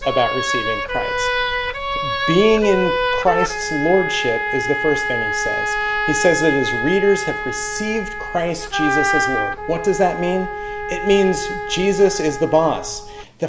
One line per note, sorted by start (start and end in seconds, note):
0.01 0.88 C#5
0.88 1.73 B4
1.73 2.60 C#5
2.61 3.26 B4
3.26 3.47 A4
3.48 8.70 G#4
8.71 9.56 G4
9.56 13.24 G#4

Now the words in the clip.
about receiving Christ. Being in Christ's lordship is the first thing he says. He says that his readers have received Christ Jesus as Lord. What does that mean? It means Jesus is the boss. The